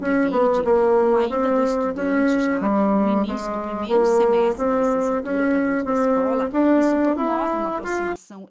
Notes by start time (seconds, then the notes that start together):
0.00 C#4
0.30 B3
0.64 A#3
1.29 C4
1.95 C#4
2.60 G3
3.27 G#3
3.88 A#3
4.58 C4
5.23 C#4
5.85 C4
6.52 D4
7.16 E4
7.83 F4